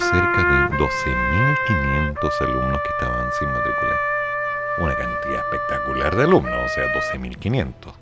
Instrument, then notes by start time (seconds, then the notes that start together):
trumpet
0.00 F4
0.71 C5
2.16 D5
6.43 D#5